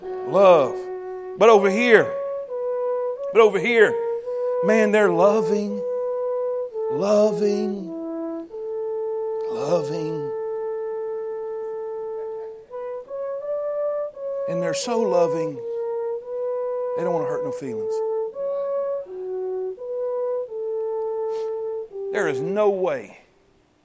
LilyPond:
\new Staff \with { instrumentName = "horn" } { \time 4/4 \tempo 4 = 85 fis'2 cis''4. b'8~ | b'8 cis''16 b'16 ais'4 b'4 a'4 | b'4. a'8 gis'8 fis'8 e'4 | a'1~ |
a'2 b'8 cis''8 d''4 | cis''4 b'4 ais'4 b'4~ | b'4 a'4 cis''4 fis'4 | b'4 a'2 g'4 | }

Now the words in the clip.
love. But over here, but over here, man, they're loving, loving, loving, And they're so loving, they don't want to hurt no feelings. There is no way